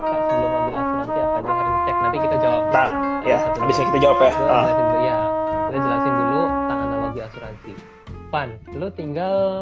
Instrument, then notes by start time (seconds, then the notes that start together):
trombone
0.00 D#4
0.74 C#4
1.06 D#4
1.47 F4
2.14 D#4
2.89 C#4
3.23 D#4
3.58 F4
4.31 D#4
5.72 C#4